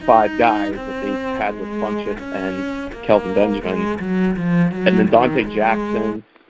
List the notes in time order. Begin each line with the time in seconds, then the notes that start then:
0.00 D#4
0.76 C4
1.45 G#3
2.19 C#4
2.92 A#3
3.62 G#3
3.99 F#3
4.36 F3
4.72 F#3
5.08 D#3
5.45 G#3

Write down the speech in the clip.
five guys that they had with Funchess and Kelvin Benjamin. And then Donte Jackson